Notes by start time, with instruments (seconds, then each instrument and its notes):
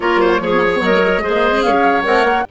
0.00 bassoon A#3, clarinet F4, oboe A#4, flute C#5
0.20 oboe C5
0.39 bassoon F3, clarinet G#4, oboe C#5
0.80 bassoon F#3, clarinet A#4, flute D#5
1.21 bassoon G#3, clarinet G#4, oboe C5
1.61 bassoon C#4, oboe C#5, flute F5
2.02 bassoon C4, clarinet A#4, flute F#5
2.23 bassoon A#3